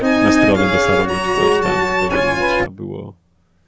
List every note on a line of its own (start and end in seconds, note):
0.00 0.54 C4
0.00 0.54 D#4
0.00 0.53 D#5
0.00 0.54 G#5
0.54 1.07 C#4
0.54 1.03 G#4
0.54 2.38 C#5
0.54 1.07 F5
1.03 1.34 F#3
1.03 2.09 F#4
1.03 1.61 A#5
1.36 1.59 G#3
1.59 2.12 F#3
1.59 2.10 A5
2.10 2.66 C#4
2.10 2.66 F4
2.10 2.63 G#5
2.38 2.64 B4